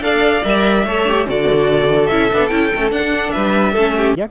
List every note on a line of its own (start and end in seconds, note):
0.00 0.41 D4
0.00 0.43 A4
0.00 0.85 D5
0.00 0.44 F5
0.44 0.85 G3
0.44 0.85 A#4
0.44 1.26 E5
0.85 1.27 A3
0.85 1.07 A4
0.85 1.27 C#5
1.07 1.27 G4
1.27 2.10 D3
1.27 2.10 F#4
1.27 3.33 A4
1.27 2.07 D5
2.07 2.31 C#4
2.07 2.31 E4
2.07 2.47 E5
2.31 2.50 B3
2.31 2.50 D4
2.47 2.71 C#4
2.47 2.70 E4
2.47 2.89 G5
2.74 2.91 A3
2.74 2.91 C#4
2.91 3.32 D4
2.91 3.74 D4
2.91 3.30 F#5
3.30 3.75 G3
3.30 3.72 B4
3.30 4.13 E5
3.72 4.15 A3
3.72 4.15 C#4
3.72 3.93 A4
3.96 4.15 G4